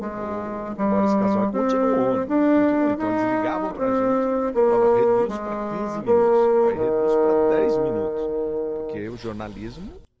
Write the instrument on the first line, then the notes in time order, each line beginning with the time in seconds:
bassoon
0.00 G#3
0.77 G3
1.52 C4
2.28 D4
2.98 D#4
3.78 C4
4.54 A#3
5.28 G#3
6.05 A#3
6.74 D#3